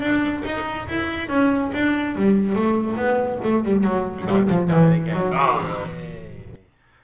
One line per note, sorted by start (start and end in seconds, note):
0.00 0.43 D4
0.45 0.87 D#4
0.88 1.28 E4
1.28 1.71 C#4
1.74 2.15 D4
2.15 2.55 G3
2.55 2.96 A3
2.96 3.39 B3
3.43 3.64 A3
3.64 3.84 G3
3.84 4.26 F#3
4.27 4.49 G3
4.49 4.70 F3
4.70 5.13 E3
5.13 5.55 F#3